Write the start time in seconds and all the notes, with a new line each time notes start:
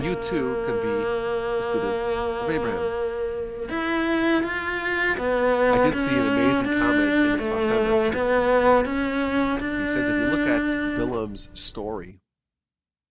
0.00 A#3
3.69 E4
4.42 F4
5.17 B3
5.93 C#4
6.65 D4
7.38 A3
8.13 B3
8.85 C#4
9.60 D4